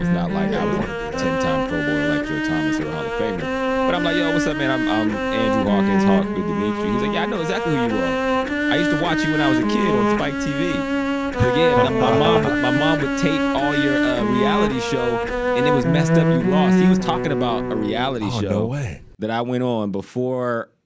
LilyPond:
\new Staff \with { instrumentName = "cello" } { \time 4/4 \tempo 4 = 106 f8 g8 gis8 ais8 c'4 d'4 | dis'4 ais4 c'4 d'4 | dis'4 c'4 g4 gis4~ | gis4 ais4 c'4 d'4 |
dis'4 gis4 cis'2 | b4 a4 d'4 cis'4 | d'4 gis4 ais4 b4 | e4 fis4 b,2 | }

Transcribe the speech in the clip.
It's not like Yeah, I was a wanna do that. 10 time Pro Bowler like Joe Thomas or a Hall of Famer. But I'm like, yo, what's up, man? I'm, I'm Andrew Hawkins Hawk. Good to meet you. He's like, yeah, I know exactly who you are. I used to watch you when I was a kid on Spike TV. He's Like, yeah, my, my mom, would- my mom would tape all your uh, reality show, and it was messed up. You lost. He was talking about a reality Oh, show no way. that I went on before